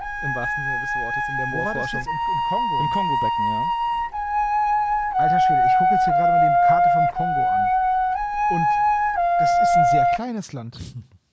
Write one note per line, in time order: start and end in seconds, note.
0.00 2.03 G#5
2.06 4.09 A#5
4.11 5.12 G#5
5.12 6.09 F#5
6.09 7.11 F5
7.13 8.14 F#5
8.14 9.16 G#5
9.16 10.18 F5